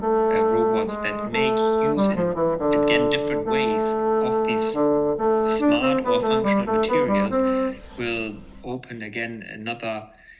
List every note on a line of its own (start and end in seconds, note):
0.00 0.86 A3
0.86 1.29 G#3
1.32 1.95 A3
1.95 2.15 G3
2.15 2.34 F3
2.34 2.56 E3
2.58 3.44 D3
3.44 4.73 A3
4.73 5.15 D3
5.17 5.59 A3
5.59 5.80 D4
5.80 6.01 C4
6.04 6.21 B3
6.21 6.42 A3
6.42 6.64 G3
6.65 6.87 A3
6.87 7.07 B3
7.07 7.28 G3
7.30 7.72 C4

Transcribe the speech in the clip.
uh, robots that make use in again different ways of these smart or functional materials will open again another